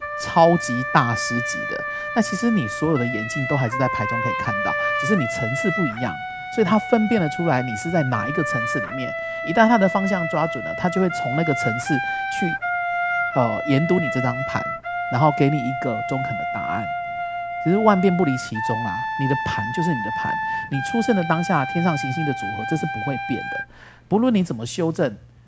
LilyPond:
\new Staff \with { instrumentName = "trumpet" } { \time 4/4 \tempo 4 = 81 d''1 | e''4 c''4 d''4 e''4 | fis''2. d''4 | e''2. f''4 |
g''4 f''4 e''2 | f''1~ | f''4 a''2. | g''1 | }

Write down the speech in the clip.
超级大师级的，那其实你所有的眼镜都还是在牌中可以看到，只是你层次不一样，所以他分辨得出来你是在哪一个层次里面。一旦他的方向抓准了，他就会从那个层次去呃研读你这张盘，然后给你一个中肯的答案。其实万变不离其宗啦，你的盘就是你的盘，你出生的当下，天上行星的组合，这是不会变的。不论你怎么修正，